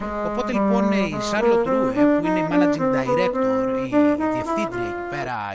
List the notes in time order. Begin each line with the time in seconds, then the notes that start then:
0.00 G#3
0.52 G3
1.11 G#3
1.39 A#3
1.65 C4
1.95 D4
2.22 D#4
2.51 D4
2.78 C4
3.04 B3
3.32 C4
3.91 D4
4.18 D#4
4.45 E4
4.70 F4